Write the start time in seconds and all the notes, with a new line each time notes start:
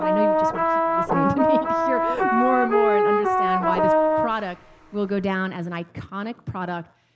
0.00 D#4
0.54 E4
1.12 C#4
1.37 D#4
1.63 E4
2.19 F#4
2.70 G#4
3.24 F#4
3.62 E4
3.77 D#4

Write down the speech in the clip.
And I know you just want to keep listening to me to hear more and more and understand why this product will go down as an iconic product